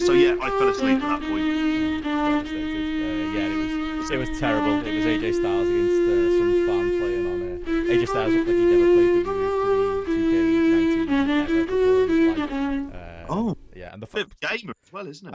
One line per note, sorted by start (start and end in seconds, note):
0.00 0.39 F4
0.42 0.78 G4
0.78 0.98 C4
1.00 1.20 D4
1.21 2.01 D#4
2.03 2.44 D4
2.44 4.42 D#4
4.42 4.82 D4
4.85 5.21 D#4
5.21 7.63 F4
7.66 7.85 E4
7.85 8.05 F4
8.06 8.25 G4
8.25 8.45 E4
8.45 9.25 F4
9.25 10.05 G4
10.07 11.07 E4
11.07 11.26 C#4
11.26 11.46 D4
11.47 11.67 E4
11.68 12.08 F#4
12.08 12.36 E4
12.36 12.46 D4
12.48 12.89 C#4